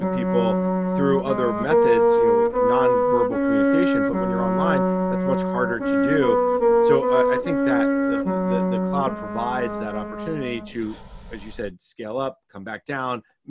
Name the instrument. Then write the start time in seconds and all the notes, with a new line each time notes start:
bassoon
0.00 F#3
1.25 G#3
1.68 A#3
2.51 B3
3.29 C#4
4.12 F#3
5.78 C#4
6.19 B3
6.59 A#3
6.99 B3
7.43 C#4
8.24 F#3
9.05 G#3